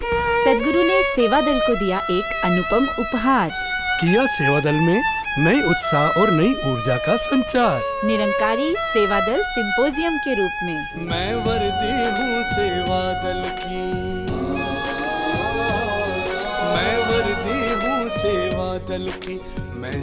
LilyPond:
\new Staff \with { instrumentName = "violin" } { \time 4/4 \tempo 4 = 103 ais'4 cis''4 dis''4 e''4~ | e''2 fis''4 gis''4 | a''4 gis''8 fis''8 e''4 dis''4~ | dis''4 cis''2 e''4 |
fis''4 gis''2 fis''4~ | fis''1~ | fis''4 gis''2. | fis''2 e''4 dis''4 | }